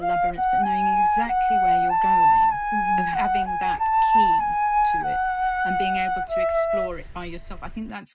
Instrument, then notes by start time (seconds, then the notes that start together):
flute
0.00 F5
0.36 F#5
0.62 G#5
1.26 F#5
1.89 A5
2.51 G#5
3.13 F#5
3.45 G#5
3.78 A5
4.39 G#5
5.02 F#5
6.28 E5